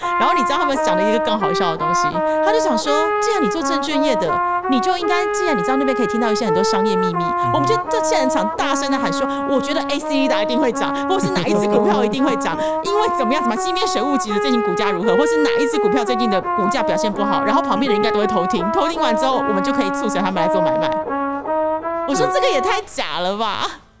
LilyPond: \new Staff \with { instrumentName = "trombone" } { \time 4/4 \tempo 4 = 84 f'4 dis'4 g'8 f'8 dis'4 | gis'4 cis'8 dis'8 f'8 fis'8 gis'4~ | gis'4 a'4 f'4 dis'4 | cis'2 dis'4 cis'4 |
gis4 cis'8 dis'8 f'4 fis'4 | gis'4 ais'4 gis'8 fis'8 f'8 dis'8 | cis'4 gis'8 fis'8 e'8 dis'8 cis'4~ | cis'8 dis'4 cis'8 dis'8 e'8 fis'4 | }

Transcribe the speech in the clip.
然后你知道他们讲了一个更好笑的东西，他就想说，既然你做证券业的。你就应该，既然你知道那边可以听到一些很多商业秘密，我们就在现场大声的喊说：“我觉得 A C 的一定会涨，或是哪一只股票一定会涨，因为怎么样？怎么今天水务局的最近股价如何，或是哪一只股票最近的股价表现不好？然后旁边人应该都会偷听，偷听完之后，我们就可以促成他们来做买卖。我说这个也太假了吧！